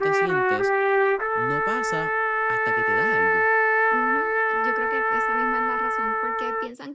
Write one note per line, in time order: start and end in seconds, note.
0.00 0.27 G4
0.27 0.58 F#4
0.59 1.20 G4
1.20 6.71 A4